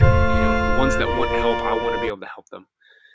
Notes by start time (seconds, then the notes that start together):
0.00 A3 F4 C5 F5
1.02 A#3 A#4 D5